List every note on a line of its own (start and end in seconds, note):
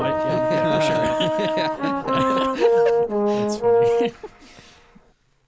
0.00 1.78 D#4
1.78 2.04 C#4
2.06 2.57 C4
2.58 3.08 A#3
3.08 3.59 G#3
3.59 4.11 A#3